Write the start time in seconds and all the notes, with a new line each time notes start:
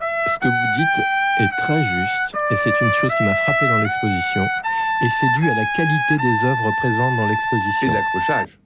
0.00 E5
0.41 F#5
0.78 G5
1.52 F#5
2.33 D5
3.09 E5
3.84 F#5
4.63 A5
5.41 G#5
6.18 A5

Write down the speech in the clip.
ce que vous dites est très juste, et c'est une chose qui m'a frappé dans l'exposition, et c'est dû à la qualité des œuvres présentes dans l'exposition. Et l'accrochage.